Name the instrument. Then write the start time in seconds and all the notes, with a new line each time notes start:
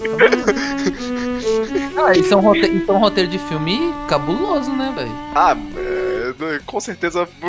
viola
0.00 A3
0.22 B3
0.47 C#4
0.97 B3
1.42 A3
1.68 C#4
1.90 F#4
2.39 E4
2.89 D4
5.73 F#4